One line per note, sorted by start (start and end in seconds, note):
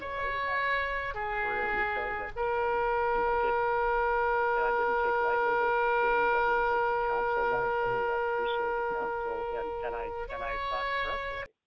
0.00 1.14 C#5
1.14 2.32 G#4
2.36 10.28 A#4
10.28 11.45 C#5